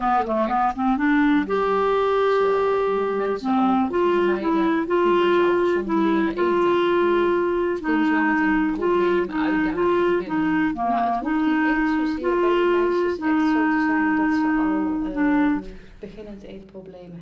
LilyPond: \new Staff \with { instrumentName = "clarinet" } { \time 4/4 \tempo 4 = 123 b8 a8 b8 c'8 d'4 g'4~ | g'2. c'4 | f'4 e'4 f'2 | e'4 f'2. |
dis'2 f'4 dis'4 | f'4 dis'4 ais4 dis'4~ | dis'4 f'2 dis'4~ | dis'2. d'4 | }